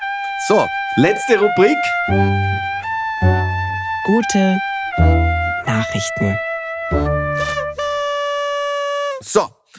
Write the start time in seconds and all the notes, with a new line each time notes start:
0.00 G5
1.41 F5
2.11 G5
2.82 A5
4.21 G5
4.92 F5
5.65 E5
7.04 D5